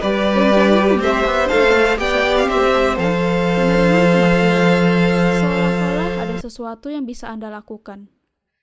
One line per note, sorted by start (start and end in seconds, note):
0.00 0.99 G3
0.00 1.49 G4
0.00 0.98 B4
0.00 1.00 D5
0.99 1.24 C4
0.99 1.99 C5
0.99 1.48 E5
1.24 1.49 B3
1.48 1.98 A3
1.48 1.97 A4
1.48 1.98 F5
1.97 2.48 B3
1.97 2.95 G4
1.97 2.47 D5
1.97 2.36 G5
2.37 2.49 F5
2.47 2.97 C4
2.47 6.40 C5
2.47 2.98 E5
2.96 6.41 F3
2.96 6.41 A4
2.96 6.41 F5